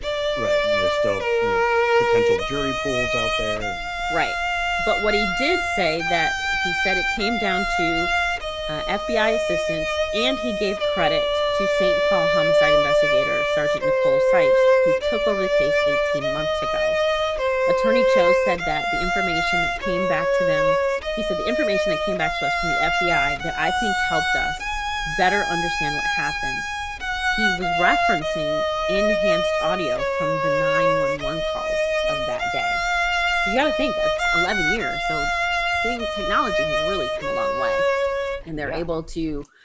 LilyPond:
\new Staff \with { instrumentName = "violin" } { \time 4/4 \tempo 4 = 50 d''4 ais'4 dis''4 f''4~ | f''4 g''4 f''4 dis''4~ | dis''4 d''2~ d''8 c''8~ | c''8 d''4 dis''4 c''4 f''8~ |
f''8 cis''4 dis''4 f''4 fis''8~ | fis''8 gis''2 fis''8 f''8 dis''8~ | dis''4 cis''4 dis''4 f''4 | dis''8 f''16 fis''16 f''4 dis''4 cis''4 | }